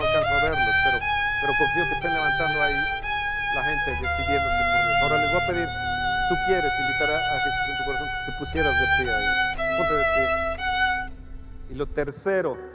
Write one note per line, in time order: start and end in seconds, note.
0.00 0.23 D#5
0.23 0.49 F5
0.52 1.00 G5
1.00 2.01 G#5
2.01 3.01 G5
3.02 4.02 G#5
4.02 5.52 F5
5.52 8.55 F#5
8.56 9.04 G5
9.04 9.55 F#5
9.57 10.57 E5
10.57 11.07 F#5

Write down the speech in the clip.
alcanzo a verlos, pero, pero confío que estén levantando ahí la gente decidiéndose por Dios. Ahora les voy a pedir, si tú quieres invitar a, a Jesús en tu corazón, que te pusieras de pie ahí. Ponte de pie. Y lo tercero